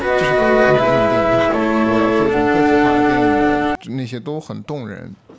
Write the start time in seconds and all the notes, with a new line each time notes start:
0.00 B3 F#4 B4 D#5
0.38 A3
0.74 G#3 E4 E5
1.52 A3 A4 C#5
2.27 D4 F#5